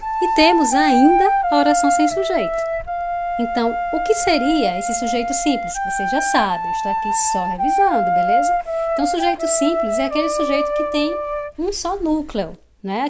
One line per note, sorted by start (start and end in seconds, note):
0.00 0.70 A5
0.70 1.43 G5
1.43 2.10 F5
2.10 2.82 E5
2.86 5.74 F5
5.74 6.46 G5
6.48 7.56 A5
7.58 7.90 G5
7.90 8.62 F5
8.65 8.98 E5
8.98 9.16 F5
9.18 9.36 G5
9.38 10.09 E5
10.09 11.54 D5